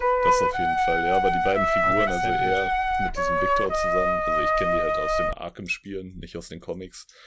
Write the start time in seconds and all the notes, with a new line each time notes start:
0.00 B4
0.52 F#5
1.54 E5
2.07 F#5
3.15 C#5
3.68 D#5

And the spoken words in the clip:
Das auf jeden Fall, ja, aber die beiden Figuren, also er mit diesem Victor zusammen, also ich kenne die halt aus dem Arkham-Spielen, nicht aus den Comics,